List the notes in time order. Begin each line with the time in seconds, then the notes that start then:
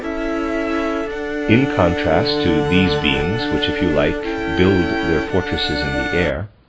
0.00 C#4 E4 A4 E5
1.05 D4 F#5
2.13 D3
3.21 D4
4.22 C#4 E4 G5
5.29 D4 F#5